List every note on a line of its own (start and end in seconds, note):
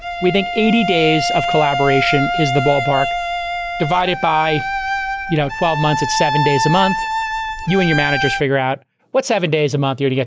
0.00 4.02 F5
4.03 5.49 G5
5.49 7.68 A5
7.68 8.40 G5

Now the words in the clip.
We think 80 days of collaboration is the ballpark. Divide it by, you know, 12 months, it's seven days a month. You and your managers figure out what seven days a month you're going to get